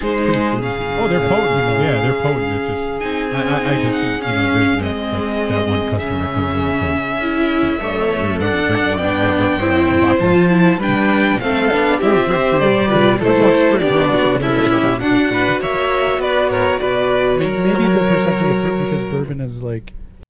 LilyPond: <<
  \new Staff \with { instrumentName = "violin" } { \time 4/4 \tempo 4 = 100 c''4 f''2.~ | f''4 gis''4. fis''8 f''4 | dis''2 e''2~ | e''2 fis''4 g''4~ |
g''4 a''4 g''4 f''4 | e''4 d''4 c''4 d''4 | e''4 fis''4 e''4 d''8 cis''8 | d''4 cis''2. | }
  \new Staff \with { instrumentName = "violin" } { \time 4/4 gis'1~ | gis'1~ | gis'1~ | gis'4 cis''4 d''2 |
c''2 b'4 a'4 | g'8 c''4 b'8 a'4 g'8 fis'8 | e'4 d'8 b'8 cis''4 b'8 ais'8 | b'4 ais'2. | }
  \new Staff \with { instrumentName = "viola" } { \time 4/4 dis'4 cis'2.~ | cis'4 dis'8 cis'8 dis'4 cis'4 | c'2 cis'2 | e'4 a'2 d'4 |
e'4 f'8 e'8 d'4 c'8 d'8 | e'16 f'16 g'4 f'8 e'4 d'4 | a'8 g'8 fis'2.~ | fis'1 | }
  \new Staff \with { instrumentName = "cello" } { \time 4/4 gis4 cis2.~ | cis4 c'2 cis'4 | gis2 cis2 | cis'4 a4 d'4 b4 |
c'4 f4 g4 a8 b8 | c'4 g4 a4 b4 | cis'4 d'4 ais4 b4 | b,4 fis2. | }
>>